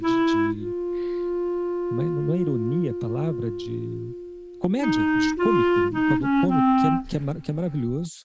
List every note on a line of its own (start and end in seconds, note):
0.00 0.53 E4
0.53 4.80 F4
4.80 5.35 D#4
5.36 5.91 F4
5.91 6.19 D#4
6.19 6.47 C#4
6.47 7.02 C4